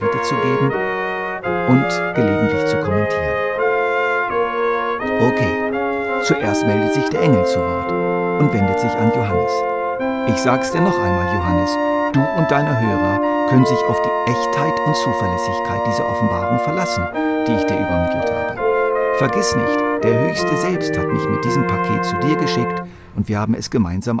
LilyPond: <<
  \new Staff \with { instrumentName = "trumpet" } { \time 4/4 \tempo 4 = 84 cis''4 dis''4 f''4 fis''4 | dis''4 f''4 cis''4 dis''4 | f''4 g''4 f''2~ | f''2 g''4 a''4 |
ais''4 a''4. ais''8 b''8 ais''8~ | ais''2. f''4 | g''2 f''8 dis''8 d''4 | dis''4 d''8 c''2~ c''8 | }
  \new Staff \with { instrumentName = "horn" } { \time 4/4 ais'2 c''8 d''8 dis''8 cis''8 | c''2 ais'4 gis'4~ | gis'4 g'4 c''4 a'4 | ais'4 c''2. |
d''4 e''4 d''4 dis''4 | cis''2 d''2 | ais'4 dis''8 d''8 c''4 ais'4~ | ais'8 a'8 ais'2 a'4 | }
  \new Staff \with { instrumentName = "trombone" } { \time 4/4 f'4 fis'4 gis'4 ais'4 | gis'4 f'2 dis'4 | cis'8 c'16 cis'16 dis'4 c'2 | d'4 f'4 e'4 f'4~ |
f'4 e'4 f'2~ | f'1 | dis'2 f'2 | dis'8 f'8 g'4 f'2 | }
  \new Staff \with { instrumentName = "tuba" } { \time 4/4 ais8 gis8 fis4 f4 dis4 | gis4 a4 ais4 c'4 | cis'4 dis'4 a4 f4 | ais4 a4 c'4 f'4 |
d'4 cis'4 d'4 a4 | ais1 | dis'8 d'8 c'8 ais8 a4 ais8 d'8 | g8 f8 dis4 f2 | }
>>